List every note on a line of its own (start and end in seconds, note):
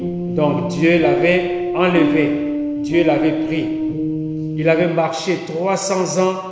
0.00 0.97 F3
1.01 1.93 F4
1.93 2.89 D4
2.92 3.88 D#4
3.89 4.84 D#3